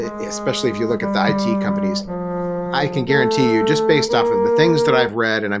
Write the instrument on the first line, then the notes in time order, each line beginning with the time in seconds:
bassoon
0.00 G#3
0.99 G3
2.06 F3
3.06 A3
4.07 A#3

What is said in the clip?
especially if you look at the IT companies, I can guarantee you, just based off of the things that I've read, and I'm